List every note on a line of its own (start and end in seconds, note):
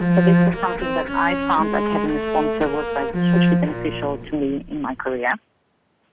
0.00 0.52 F3
0.53 0.79 A#3
0.80 1.06 C4
1.07 1.57 C#4
1.57 2.09 G#3
2.09 2.61 A3
2.64 3.13 A#3
3.13 3.65 F3
3.69 4.21 A#2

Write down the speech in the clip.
So this was something that I found like having a sponsor was like hugely beneficial to me in my career.